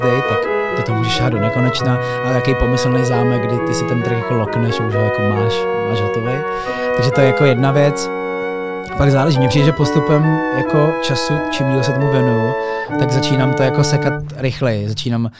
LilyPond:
<<
  \new Staff \with { instrumentName = "trumpet" } { \time 4/4 \tempo 4 = 135 dis''4 e''4 fis''4 e''4 | dis''1 | cis''2 b'8 cis''8 dis''4 | cis''2. dis''4 |
f''4 fis''2.~ | fis''4 g''8 b''4. a''4 | gis''2. a''4~ | a''4 fis''2. | }
  \new Staff \with { instrumentName = "horn" } { \time 4/4 b'2~ b'8 cis''8 b'8 ais'8 | b'1~ | b'4 ais'4 fis'2~ | fis'2 ais'4 b'4~ |
b'4 ais'2. | cis''4 b'4 a'4 b'4~ | b'2 cis''2~ | cis''4 a'2. | }
  \new Staff \with { instrumentName = "trombone" } { \time 4/4 fis'4 gis'4 fis'4 e'4 | fis'2. gis'4~ | gis'4 fis'8 e'8 dis'8 cis'8 b4 | ais2 fis'2 |
gis'4 cis'2. | fis'8 e'8 d'8 e'8 fis'2 | e'1~ | e'4 d'2. | }
  \new Staff \with { instrumentName = "tuba" } { \time 4/4 b8 ais8 gis8 fis8 e8 dis8 cis4 | b,2 b8 ais8 gis8 fis8 | e4 fis4 gis8 ais8 b4 | fis2. b4 |
gis4 fis2.~ | fis4 b8 c'8 d'4 dis'4 | e'4. dis'8 cis'8 b8 a4~ | a4 d2. | }
>>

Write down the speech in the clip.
date, tak do toho můžeš šát do nekonečna, ale jaký pomyslný zámek, kdy ty si ten track jako lokneš a už ho jako máš, máš hotový. Takže to je jako jedna věc. Pak záleží, mně přijde, že postupem jako času, čím díl se tomu věnuju, tak začínám to jako sekat rychleji, začínám